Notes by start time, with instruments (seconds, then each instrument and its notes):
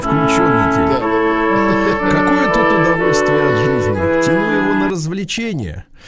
0.00 bassoon A2, clarinet C#4, oboe E4, flute A4
0.98 bassoon A3, clarinet E4, oboe A4, flute C#5
1.49 bassoon G3
1.98 bassoon F#3, clarinet D4, flute D5
2.47 bassoon E3, clarinet E4
2.97 bassoon D3, clarinet F#4, flute B4
3.93 bassoon E3, clarinet E4, oboe G#4
4.44 clarinet D4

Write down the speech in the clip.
включенный теле. Да, да, да. Какое тут удовольствие от жизни? Тяну его на развлечения,